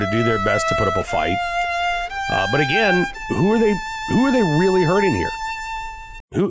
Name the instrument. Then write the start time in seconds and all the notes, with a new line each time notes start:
violin
0.00 E5
1.06 F5
2.09 G5
3.14 A5